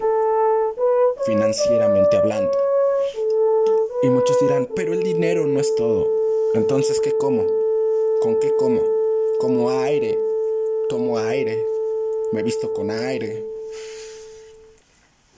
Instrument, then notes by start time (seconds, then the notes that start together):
horn
0.00 A4
0.77 B4
1.16 C#5
1.57 D5
2.32 C#5
3.13 A4
3.89 B4
4.70 A4